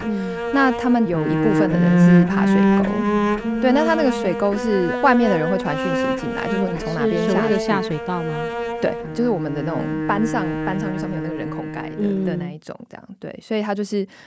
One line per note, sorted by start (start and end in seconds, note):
0.00 1.13 A#3
1.13 1.70 D#3
1.71 2.27 F3
2.27 2.84 G3
2.85 3.39 G#3
3.39 4.52 A#3
4.53 5.66 B3
5.66 6.18 C4
6.18 6.75 A#3
6.79 7.91 A3
7.91 9.04 A#3
9.04 12.43 D#3